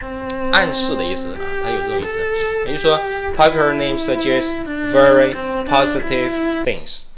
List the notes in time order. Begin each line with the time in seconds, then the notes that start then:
0.01 C4
1.35 G4
2.02 A4
2.66 G4
3.35 E4
4.65 D4
5.34 C4
5.66 D4
6.02 E4